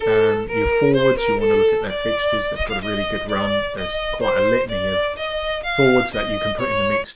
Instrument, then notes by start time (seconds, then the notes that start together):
violin
0.00 A4
0.48 A#4
0.93 C5
1.16 A#4
1.40 A4
1.89 D5
2.56 D#5
2.69 F5
2.81 D#5
3.28 D5
3.77 D#5
4.20 C5
4.69 D5
5.16 D#5
5.63 F5
6.13 D#5
6.58 C#5